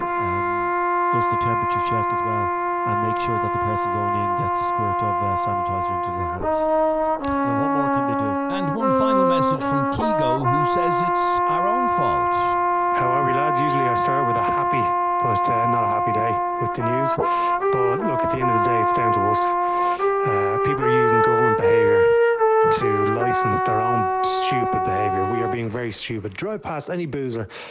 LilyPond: \new Staff \with { instrumentName = "trombone" } { \time 4/4 \tempo 4 = 75 f'1~ | f'1 | dis'4 cis'2 c'4 | cis'8 dis'8 f'2.~ |
f'1~ | f'4 e'8 f'8 g'8 e'8 f'4~ | f'4 g'4 a'4 ais'4 | a'8 g'8 fis'2. | }